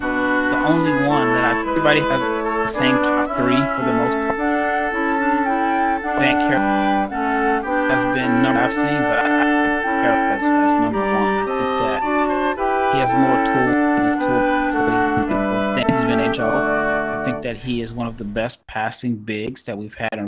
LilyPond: <<
  \new Staff \with { instrumentName = "flute" } { \time 4/4 \tempo 4 = 110 b'2 cis''4 b'4 | cis''4 d''4 e''2 | fis''4 a''4 g''4 fis''4 | g''4 fis''4 g''2 |
fis''2 g''4 a''4 | ais''4 a''2 g''4~ | g''4 fis''4 g''4 fis''4 | e''2 d''2 | }
  \new Staff \with { instrumentName = "oboe" } { \time 4/4 fis'4. gis'8 a'4 b'4~ | b'8 a'8 gis'8 fis'8 e'4 a'4~ | a'1 | b'4 a'4 g'4 a'4~ |
a'1 | d''4 dis''4 d''8 c''8 b'4 | a'2 b'4 fis'4 | b'4 a'8 g'8 fis'2 | }
  \new Staff \with { instrumentName = "clarinet" } { \time 4/4 d'2 e'2~ | e'4 d'4 cis'2 | d'4 e'8 d'8 e'4 d'4~ | d'4 cis'4 d'4 e'4 |
d'2 e'4 d'4 | g'2 fis'4 g'4 | e'4 d'2.~ | d'4 cis'4 a2 | }
  \new Staff \with { instrumentName = "bassoon" } { \time 4/4 b,4 b4 a4 gis4 | a4 b4 cis'4 a4 | d'4 cis'2 d'4 | g4 a4 b4 cis'4 |
d'2 cis'4 d'4 | g4 c'4 d'4 e'4 | cis'4 d'4 b4 a4 | g4 a4 d2 | }
>>